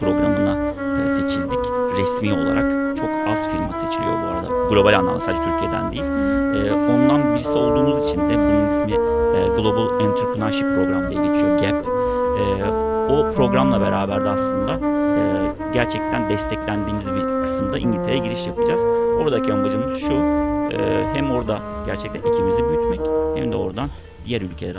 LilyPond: \new Staff \with { instrumentName = "bassoon" } { \time 4/4 \tempo 4 = 81 d'4 cis'4 b4 cis'4 | dis'4 e'4 b4 e'4 | cis'4 d'4 d4 d'4 | ais4 b4 cis'4 d'4 |
b4 a4 g4 c'4 | d'4 dis'2 c'4 | f4 ais4 c'4 d'4 | dis'4 gis4 ais4 dis4 | }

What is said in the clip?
programına e, seçildik resmi olarak. Çok az firma seçiliyor bu arada global anlamda sadece Türkiye'den değil. Hı hı. E, ondan birisi olduğumuz için de bunun ismi e, Global Entrepreneurship Program diye geçiyor GAP. E, o programla beraber de aslında e, gerçekten desteklendiğimiz bir kısımda İngiltere'ye giriş yapacağız. Oradaki amacımız şu e, hem orada gerçekten ekibimizi büyütmek hem de oradan diğer ülkelere